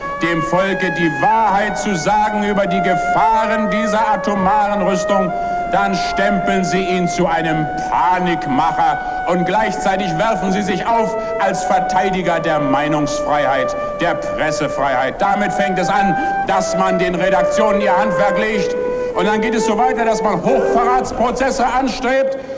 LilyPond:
\new Staff \with { instrumentName = "flute" } { \time 4/4 \tempo 4 = 91 cis''4 gis''4 fis''2 | f''4 dis''4 cis''4 dis''4 | f''2. fis''4~ | fis''1~ |
fis''8 e''4 fis''4 d''4.~ | d''2. fis''4 | g''4 e''4 d''4 c''4 | b'4 a'2 g'4 | }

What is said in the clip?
dem Volke die Wahrheit zu sagen über die Gefahren dieser atomaren Rüstung, dann stempeln Sie ihn zu einem Panikmacher und gleichzeitig werfen Sie sich auf als Verteidiger der Meinungsfreiheit, der Pressefreiheit. Damit fängt es an, dass man den Redaktionen ihr Handwerk legt und dann geht es so weiter, dass man Hochverratsprozesse anstrebt